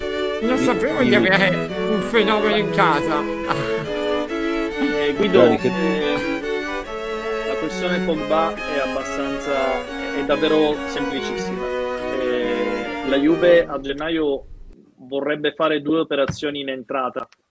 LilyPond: <<
  \new Staff \with { instrumentName = "violin" } { \time 4/4 \tempo 4 = 140 d''4 e''4 fis''4 e''4 | d''4 cis''4 b'2 | cis''4 d''4 e''4 fis''4 | e''4 a''4 g''4 fis''4 |
e''2 fis''4 dis''4 | gis''4 e''8 dis''8 f''4 fis''4 | gis''4 fis''2 dis''4~ | dis''4 f''2 dis''4 | }
  \new Staff \with { instrumentName = "violin" } { \time 4/4 a'2.~ a'8 gis'8 | fis'4 e'8 fis'8 gis'4 b'4~ | b'8 a'8 gis'4 a'2~ | a'4 cis''4 b'4 a'8 b'8 |
cis''2. c''4 | dis''4 cis''2. | b'4 cis''8 b'8 ais'4 b'4 | fis'4 b'4 ais'8 gis'8 g'4 | }
  \new Staff \with { instrumentName = "viola" } { \time 4/4 fis'4 e'4 d'8 cis'8 b4 | a8 b8 cis'8 d'8 e'2~ | e'4 d'4 e'4 d'4 | cis'4 fis'8 e'8 d'8 e'8 fis'8 g'8 |
a'2. gis'4~ | gis'2. cis'4 | dis'4 cis'4 fis'2 | dis'2 d'4 ais4 | }
  \new Staff \with { instrumentName = "cello" } { \time 4/4 d'4 cis'4 d4 e4 | fis8 gis8 a4 e4 gis4 | a4 b4 cis'4 d'4 | a4 fis4 b8 cis'8 d'4 |
a2 fis4 gis4 | c'4 cis'4 b4 ais4 | gis4 ais4 gis8 fis8 b4~ | b8 ais8 gis4 ais4 dis4 | }
>>